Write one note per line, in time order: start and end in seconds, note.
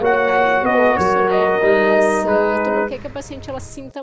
0.00 0.62 A#3
0.00 1.61 F#4
0.00 0.65 C#5
0.00 0.65 F#5
0.62 0.94 B3
0.62 0.97 B4
0.62 0.96 D#5
0.96 1.62 F#3
0.96 2.26 A#4
0.96 1.29 C#5
1.31 2.27 D#5
1.61 2.26 G3
1.61 2.90 D#4
2.26 2.90 G#3
2.26 2.90 G#4
2.26 2.91 B4